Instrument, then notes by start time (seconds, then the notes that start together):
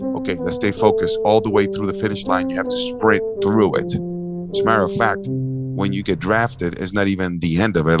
tuba
0.00 C4
0.37 B3
0.77 A3
1.48 G3
2.25 C4
2.64 B3
2.99 A3
3.35 G3
3.74 F3
4.51 G3
5.25 C3